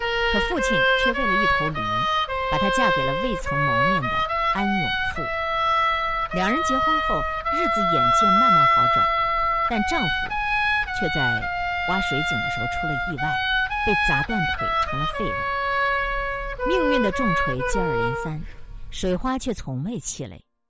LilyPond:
\new Staff \with { instrumentName = "oboe" } { \time 4/4 \tempo 4 = 105 ais'4 c''4 cis''4 dis''4 | c''2 cis''4 dis''8 e''8 | fis''4 e''2 dis''4~ | dis''4 e''2.~ |
e''4 fis''4 gis''4 fis''4 | f''2. fis''4 | gis''4 fis''8 e''8 dis''8 cis''4.~ | cis''4 b'4 cis''8. b'16 ais'4 | }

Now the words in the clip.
可父亲却为了一头驴，把她嫁给了未曾谋面的安永富。两人结婚后，日子眼见慢慢好转，但丈夫却在挖水井的时候出了意外，被砸断腿，成了废人。命运的重锤接二连三，水花却从未气馁，